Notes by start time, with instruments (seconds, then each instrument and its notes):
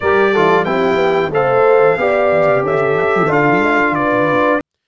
0.00 tuba G3, trombone G4, horn A#4, trumpet D5
0.32 trombone F4, horn A4
0.64 tuba C4, trombone E4, horn G4, trumpet G5
0.95 tuba B3
1.30 tuba A3, trombone A4, horn C5, trumpet F5
1.97 tuba B3, trombone G4, horn D5
2.62 tuba C#4, horn A4, trumpet E5
3.28 tuba D4, trombone F4, trumpet F5
3.94 horn B4, trumpet D5